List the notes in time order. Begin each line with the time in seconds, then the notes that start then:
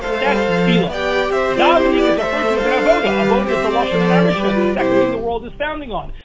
0.00 A3 A4 C5 F5
0.25 G3
0.47 F3
0.87 B3 G4 D5 G5
1.30 C4 C5 E5
1.55 F4 D5
1.72 E4 G4 C5
1.97 B3 D5
2.17 A3 A4 C5 E5
2.57 D4 F5
3.04 G3 G4 B4
3.46 C4 C5 E5
3.71 D5
3.91 F3 A4
4.32 G3 G4 B4
4.54 F4
4.77 C3 E4 G4 C5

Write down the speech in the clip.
That's Tefillah. Davening is referred to as an avoda. Avoda is the lashon in our Mishnah. It's the second thing the world is founding on.